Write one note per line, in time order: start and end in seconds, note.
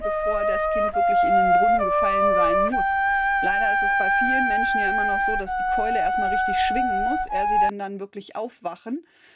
0.00 0.91 D#5
0.92 1.78 F5
1.78 2.69 D5
2.71 5.44 G5
5.44 7.26 F#5
7.29 7.69 G#5